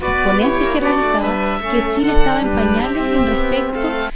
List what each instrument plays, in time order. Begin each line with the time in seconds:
0.00 cello B3, saxophone F#4, violin B4, oboe D5
0.39 saxophone E4, violin G4, oboe C#5
0.61 cello A#3
0.78 cello B3, saxophone D4, violin F#4, oboe D5
1.00 cello A3
1.19 cello G3, violin B4, oboe E5
1.60 cello A3, saxophone C#4, violin A4
2.01 cello D3, saxophone D4, oboe F#5
2.40 cello G3, violin G4, oboe B4
2.82 cello C4, oboe E5
2.94 saxophone C4
3.29 cello B3
3.73 cello A3, violin A4, oboe F5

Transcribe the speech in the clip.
ponencias que realizaba que Chile estaba en pañales en respecto